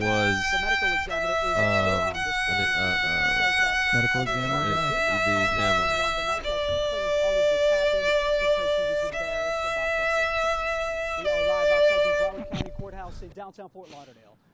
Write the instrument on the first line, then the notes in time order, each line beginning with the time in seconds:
violin
0.00 G5
1.10 E5
2.14 F#5
4.26 E5
6.43 D5
9.12 E5
11.24 D5